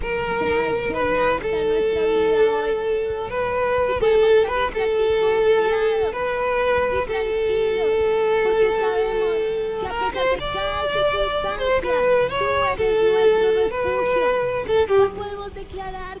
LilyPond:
\new Staff \with { instrumentName = "violin" } { \time 4/4 \tempo 4 = 127 ais'2 b'4 a'4~ | a'2. b'4~ | b'8 a'4 b'8 a'2~ | a'4 b'2 a'4~ |
a'1~ | a'4 ais'8 c''8 d''2~ | d''8 c''8 b'4 cis''4 a'4~ | a'4 b'2 a'8 g'8 | }